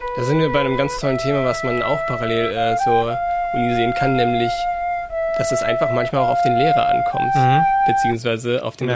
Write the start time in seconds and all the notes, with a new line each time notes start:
0.00 B4
1.01 E5
2.54 F5
2.78 G5
3.06 F5
5.09 E5
6.12 F5
7.11 G5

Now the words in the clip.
Da sind wir bei einem ganz tollen Thema, was man auch parallel äh, zur Uni sehen kann, nämlich dass es einfach manchmal auch auf den Lehrer ankommt, mhm. beziehungsweise auf den ja.